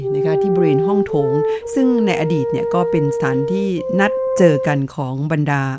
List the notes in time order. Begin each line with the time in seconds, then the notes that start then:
0.00 G4
1.07 A4
1.61 A#4
3.76 C5